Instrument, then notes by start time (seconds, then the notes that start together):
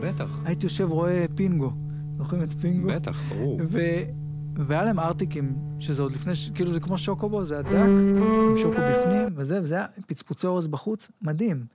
double bass
0.00 D3
7.67 G3
8.20 A3
8.74 B3